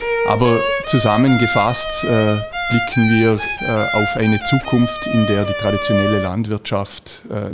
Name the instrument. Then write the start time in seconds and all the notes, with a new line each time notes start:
violin
0.00 A#4
0.44 C#5
0.83 D#5
1.26 F5
1.67 D#5
2.52 F5
2.90 G5
3.37 G#5
3.58 G5
3.76 F5
4.21 G5
4.41 F5
4.64 D#5
5.45 D5